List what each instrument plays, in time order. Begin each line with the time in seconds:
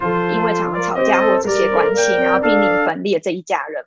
0.00 tuba F3, trombone F4, horn A4, trumpet C5
0.73 horn A#4, trumpet D5
0.94 tuba C4, trombone G4, horn C5, trumpet D#5
1.20 trombone A4
1.43 tuba G3, horn A#4, trombone A#4, trumpet D5
1.69 tuba A3, horn C5
1.93 tuba A#3, horn D5, trumpet G5
2.17 tuba C4
2.41 tuba D4, trombone A4, trumpet F5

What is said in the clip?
因为常常吵架或这些关系，然后濒临分裂这一家人。